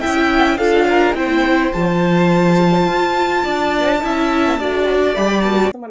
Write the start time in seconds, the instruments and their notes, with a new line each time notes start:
0.00 cello C#4, viola E4, violin E5 G5
0.57 cello D4, viola F4, violin A4 F5
0.89 violin A#4
1.14 cello C4, viola E4, violin C5 G5
1.72 cello F3, viola F4, violin A5
2.87 cello F4
3.43 cello D4, violin D5
4.01 cello C#4, viola E4, violin E5
4.58 cello D4, viola F#4, violin D5
5.15 cello G3, viola G4, violin B5
5.41 viola F#4, violin A5